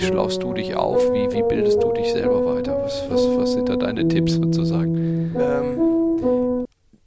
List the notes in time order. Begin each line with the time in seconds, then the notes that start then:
0.00 F#3
0.91 B3
1.34 A#3
1.55 G#3
1.77 A#3
2.22 B3
2.65 C#4
3.10 B3
3.96 E3
5.34 B3
5.76 E4
6.22 B3